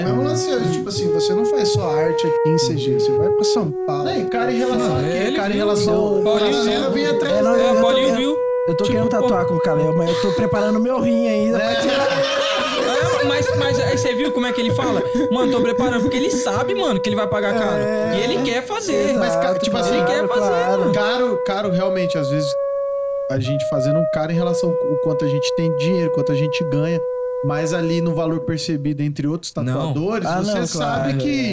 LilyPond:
\new Staff \with { instrumentName = "horn" } { \time 4/4 \tempo 4 = 66 fis'4 gis'4 ais'4 gis'4 | fis'2 gis'4. ais'8 | c''4 b'2. | cis''2 b'2~ |
b'1~ | b'8. cis''4 b'2 cis''16~ | cis''4.~ cis''16 dis''4 b'4~ b'16~ | b'1 | }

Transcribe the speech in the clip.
é o mesmo lance seu. Tipo assim, você não faz só arte aqui em CG. Você vai pra São Paulo. Não, e cara em relação Não, a quê? ele Cara em viu, relação viu. ao Paulinho viu. vem atrás É, não. É, eu Paulinho tô- viu. Eu tô Tipo, querendo pô. tatuar com o Kalel, mas eu tô preparando meu rim ainda pra tirar. É, mas, mas aí você viu como é que ele fala? Mano, tô preparando, porque ele sabe, mano, que ele vai pagar caro. É. E ele quer fazer. Exato, Mas, tipo assim, ele quer fazer, mano. Caro, caro realmente, às vezes, a gente fazendo um caro em relação ao quanto a gente tem de dinheiro, quanto a gente ganha. Mas ali no valor percebido entre outros tatuadores, Ah, você não, sabe claro, que.